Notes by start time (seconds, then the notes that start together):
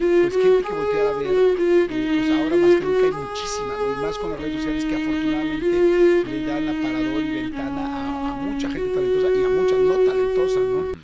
0.00 F4
0.31 F#4
0.63 G#4
1.24 F#4
1.57 F4
1.89 D#4
2.50 F4
2.82 F#4
3.11 G#4
4.38 D#4
5.61 F4
6.26 D#4
7.52 C#4
8.77 F#4